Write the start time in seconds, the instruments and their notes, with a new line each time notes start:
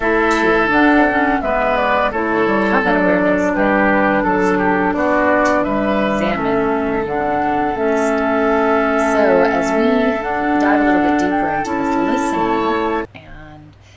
0.00 bassoon A3, clarinet E4, oboe A4, flute E5
0.68 bassoon D4, clarinet D4, flute F#5
1.09 clarinet C#4
1.41 bassoon G#3, clarinet B3, oboe B4, flute E5
1.76 flute D5
2.11 bassoon A3, clarinet E4, oboe A4, flute C#5
2.46 bassoon G3
2.82 bassoon F#3, clarinet D4, flute D5
3.54 bassoon G3, oboe G4, flute B4
4.23 bassoon F#3, oboe A4, flute A4
4.58 oboe G4
4.93 bassoon B3, oboe F#4, flute D5
5.63 bassoon G3, oboe B4, flute E5
6.32 bassoon A3, clarinet C#4, oboe A4
7.05 bassoon D3, clarinet D4, flute F#5
7.74 bassoon A3, clarinet C#4, flute E5
10.21 bassoon D4, clarinet D4, flute F#5
11.29 flute G5
11.64 bassoon C#4, clarinet E4, flute A5
12.32 bassoon A3, oboe C#5